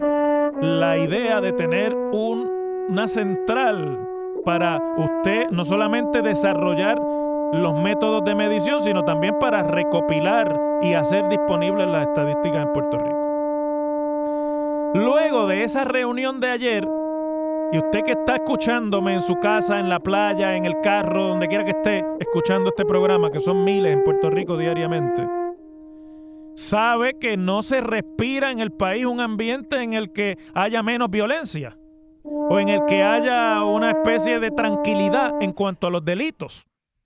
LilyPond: \new Staff \with { instrumentName = "horn" } { \time 4/4 \tempo 4 = 54 d'8 cis'8 b4 fis'2 | e'4 d'2.~ | d'1~ | d'2. dis'4~ |
dis'4 f'4 dis'2 | ais'8 gis'8 g'4 f'4 dis'4~ | dis'1~ | dis'4 d'4 dis'4 d'4 | }